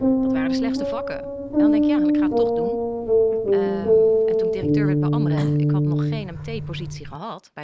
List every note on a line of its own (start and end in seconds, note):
0.00 0.75 C4
0.75 1.52 C#4
1.53 2.30 D4
2.31 3.06 A#3
3.06 3.44 A3
3.44 3.83 G3
3.84 4.60 A3
4.62 6.15 D3